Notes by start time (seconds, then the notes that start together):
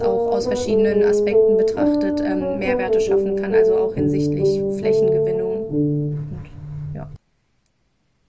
0.00 A#3
0.44 B3
0.68 A3
0.89 G#3
1.30 A3
1.77 D4
2.39 C#4
2.65 B3
2.87 A3
3.07 G3
3.50 A3
3.96 D3
4.39 G3
4.82 A3
5.70 D3